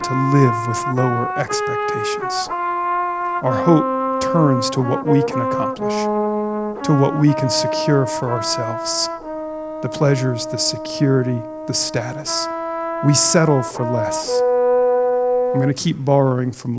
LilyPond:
\new Staff \with { instrumentName = "trombone" } { \time 4/4 \tempo 4 = 122 f'2 fis'4 gis'4~ | gis'8 fis'8 f'2 c'4~ | c'4.~ c'16 cis'8 ais8 c'4 gis16~ | gis4.~ gis16 cis'4 dis'4~ dis'16~ |
dis'8. e'2 dis'4~ dis'16~ | dis'1~ | dis'4 e'2. | dis'4 b2. | }